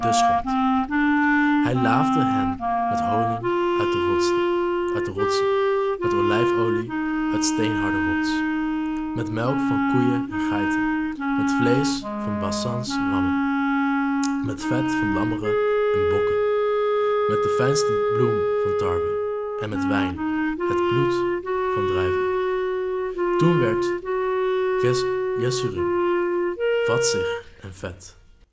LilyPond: \new Staff \with { instrumentName = "clarinet" } { \time 4/4 \tempo 4 = 70 ais8 c'8 d'4 c'4 ais4 | f'2 g'4 f'4 | dis'2. cis'4 | dis'4 cis'4 gis4 cis'4~ |
cis'4 dis'4 gis'2~ | gis'2. cis'8 dis'8 | f'4 fis'2 f'4 | fis'2 f'4 ais'4 | }